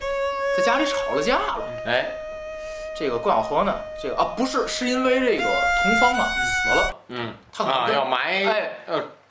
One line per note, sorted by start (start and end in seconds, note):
0.00 1.54 C#5
1.55 5.38 D#5
5.38 6.14 F5
6.14 6.91 F#5